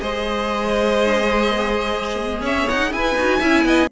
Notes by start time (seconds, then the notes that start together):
0.00 G#3 G#4 C5 D#5
2.40 C#4 C#5 E5
2.68 D#4 F#5
2.92 E4 B4 G#5
3.15 D#4 F#4
3.39 C#4 E4 E5
3.64 B3 D#5